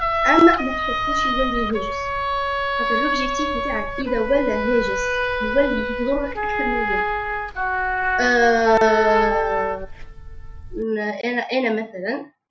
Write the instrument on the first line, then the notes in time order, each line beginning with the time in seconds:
oboe
0.00 E5
0.57 D#5
1.74 C#5
4.05 B4
6.35 G#4
7.55 F#4
8.64 A4